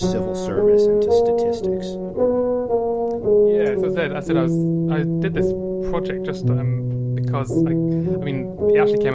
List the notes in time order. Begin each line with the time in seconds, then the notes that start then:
0.00 F#3
0.56 G#3
1.07 A#3
1.61 F#3
2.17 B3
2.68 A#3
3.23 G#3
3.74 F#3
4.26 E3
5.36 F#3
6.42 B2
7.51 E3
8.04 F#3
8.60 G#3